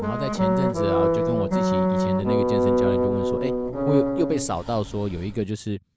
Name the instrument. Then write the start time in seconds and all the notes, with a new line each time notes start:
bassoon
0.00 G#3
0.37 F#3
0.73 E3
1.49 F#3
2.22 B2
3.71 C#3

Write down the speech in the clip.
然后在前阵子啊，就跟我自己以前的那个健身教练就问说，哎，我又又被扫到说有一个就是